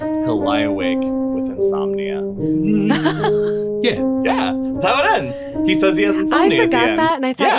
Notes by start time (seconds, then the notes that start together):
0.00 D#4
0.40 D4
0.78 C4
1.56 G3
2.38 D#3
3.16 G#3
3.95 C4
4.75 C#4
5.54 D#4
6.32 E4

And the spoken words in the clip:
he'll lie awake with insomnia. Yeah. Yeah, that's how it ends. He says he has I insomnia at the forgot end. that, and I thought Yeah.